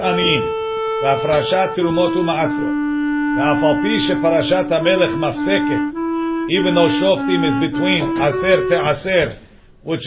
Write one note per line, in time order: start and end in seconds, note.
0.00 1.78 A4
1.78 2.37 E4
2.38 4.76 D4
4.76 5.32 E4
5.32 5.91 D4
5.91 6.51 E4
6.51 7.10 D4
7.11 7.70 C#4
7.70 7.97 D4
7.97 8.27 E4
8.27 8.87 F#4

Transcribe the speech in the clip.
עניים, והפרשת תרומות ומעשרות. ואף על פי שפרשת המלך מפסקת, even though שופטים is between עשר תעשר, which